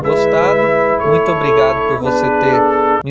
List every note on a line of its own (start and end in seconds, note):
0.00 1.00 G#3
0.00 2.02 E4
0.00 0.99 B4
0.00 0.99 E5
0.99 1.99 A3
0.99 1.99 A4
0.99 1.99 C#5
1.99 2.99 B3
1.99 3.01 D4
1.99 3.01 G#4
1.99 2.52 B4
2.52 3.01 A4